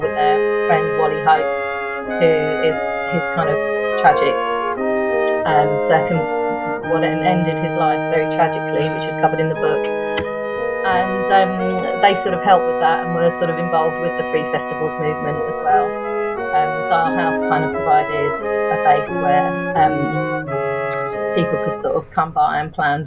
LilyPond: <<
  \new Staff \with { instrumentName = "trumpet" } { \time 4/4 \tempo 4 = 88 dis''2 f''4 fis''4 | f''4 dis''4 cis''4 dis''4 | f''2 g''2~ | g''2 gis''4 dis''4~ |
dis''4 fis''4 dis''2~ | dis''2.~ dis''8 e''8 | fis''4 gis''8 fis''8 e''4 dis''4 | gis''4 fis''4 e''4 dis''4 | }
  \new Staff \with { instrumentName = "horn" } { \time 4/4 c''2 cis''4 dis''4~ | dis''8 cis''4 c''4 ais'16 gis'16 g'4 | c''4 ais'2.~ | ais'2 b'2~ |
b'4 cis''4 b'2~ | b'1 | cis''4 gis'4. ais'8 c''4 | cis''4. c''8 cis''4 c''4 | }
  \new Staff \with { instrumentName = "trombone" } { \time 4/4 gis'1~ | gis'4.~ gis'16 fis'16 f'4 dis'4~ | dis'4 d'4 dis'2~ | dis'2. gis'4 |
fis'1~ | fis'2. gis'4 | fis'4 dis'4 e'4 gis'4 | cis'4 fis'4 gis'2 | }
  \new Staff \with { instrumentName = "tuba" } { \time 4/4 gis2 cis'4 c'4 | cis'4 gis4 ais4 c'8 ais8 | gis4 ais4 dis2~ | dis2 gis4. ais8 |
b4 ais4 b2~ | b2~ b8 ais8 gis4 | ais4 c'4 cis'4 gis4 | f4 dis4 cis4 gis4 | }
>>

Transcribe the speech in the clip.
with their friend Wally Hope, who is his kind of tragic um, circum what ended his life very tragically, which is covered in the book. And um, they sort of helped with that and were sort of involved with the free festivals movement as well. Um, Dial House kind of provided a base where um, people could sort of come by and plan